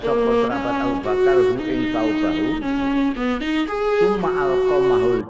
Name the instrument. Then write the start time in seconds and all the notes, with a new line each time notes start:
viola
0.03 A#3
0.50 C#4
1.04 F#4
1.58 D#4
2.61 C#4
3.16 B3
3.40 D#4
3.67 G#4
4.20 F#4